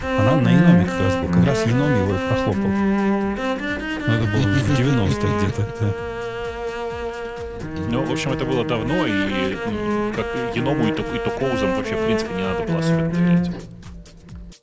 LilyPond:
\new Staff \with { instrumentName = "cello" } { \time 4/4 \tempo 4 = 142 c'4 f4 c'4 f,8 a8 | b4 c'4 g2 | c'8 d'8 dis'8 d'8 dis'8 d'8 c'8 ais8 | gis4 ais2.~ |
ais2 dis2~ | dis4 dis'8 d'8 c'8 ais8 gis4 | ais4 dis4 ais4 c'4 | a4 ais4 e4 f4 | }